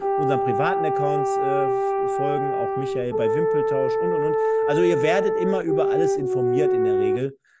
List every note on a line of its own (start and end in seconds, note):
0.00 3.07 G4
3.10 5.67 A4
5.67 6.18 G4
6.18 7.22 F#4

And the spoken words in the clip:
unseren privaten Accounts äh, folgen. Auch Michael bei Wimpeltausch und und und. Also ihr werdet immer über alles informiert in der Regel.